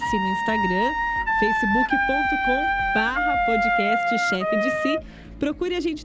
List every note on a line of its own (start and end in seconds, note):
0.00 1.25 A#5
1.25 1.89 A5
1.89 3.14 G5
3.14 4.40 F5
4.40 5.03 D#5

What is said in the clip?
si no Instagram, facebook.com barra podcast chefe de si. Procure a gente